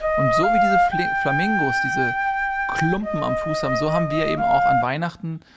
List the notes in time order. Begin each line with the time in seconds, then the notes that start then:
0.00 D#5
0.42 F5
0.90 G5
3.02 D#5
4.37 F5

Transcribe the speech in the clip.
Und so wie diese Fle Flamingos diese Klumpen am Fuß haben, so haben wir eben auch an Weihnachten